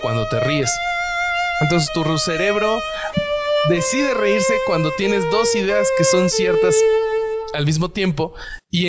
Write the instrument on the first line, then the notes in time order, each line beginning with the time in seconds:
violin
0.00 D#5
0.62 F5
1.86 D#5
3.13 D5
3.74 C5
5.01 A#4
5.68 C5
6.31 A4